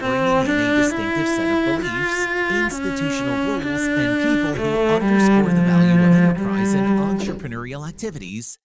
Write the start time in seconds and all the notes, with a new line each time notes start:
0.00 C4
0.45 D4
0.90 E4
1.82 F4
2.71 C#4
3.63 D4
4.57 A3
5.00 G3
5.44 F3
6.36 G3